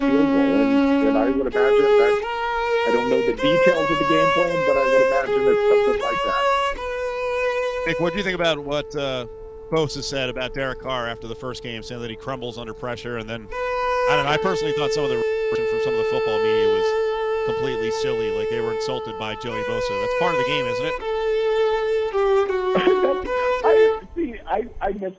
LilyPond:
\new Staff \with { instrumentName = "violin" } { \time 4/4 \tempo 4 = 80 cis'2 gis'4 ais'4~ | ais'8 c''8 cis''4 c''4 gis'4 | cis''4 b'2 a'4~ | a'1~ |
a'2 b'4 a'4~ | a'1~ | a'2 b'2 | a'4. g'8 fis'4 b'8 a'8 | }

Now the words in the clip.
field goal. And and I would imagine that's I don't know the details of the game plan, but I would imagine it's something like that. Nick, what do you think about what uh, Bosa said about Derek Carr after the first game, saying that he crumbles under pressure? And then, I don't know. I personally thought some of the reaction from some of the football media was completely silly, like they were insulted by Joey Bosa. That's part of the game, isn't it? I see. I I miss